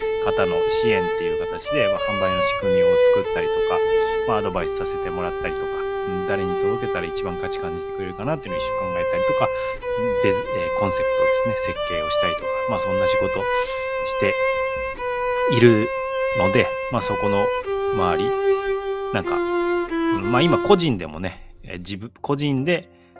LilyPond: \new Staff \with { instrumentName = "violin" } { \time 4/4 \tempo 4 = 92 a'2~ a'8 d''8 cis''4 | b'4 a'2 g'4~ | g'1~ | g'4 c''2 b'4 |
c''2 d''4 c''4~ | c''8 b'8 c''2 b'4 | c''2 b'4 g'4~ | g'4. f'4 e'8 f'4 | }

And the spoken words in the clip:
方の支援っていう形で、まあ、販売の仕組みを作ったりとか、まあ、アドバイスさせてもらったりとか、誰に届けたら一番価値感じてくれるかなっていうのを一緒考えたりとか、でえー、コンセプトですね、設計をしたりとか、まあ、そんな仕事しているので、まあ、そこの周り、なんか、まあ、今個人でもね、自分、個人で